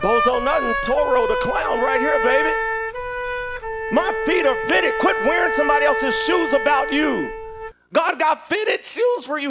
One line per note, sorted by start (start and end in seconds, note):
0.00 0.31 D5
0.31 0.95 C#5
0.95 1.61 B4
1.64 2.93 A4
2.93 3.59 B4
3.61 7.72 A4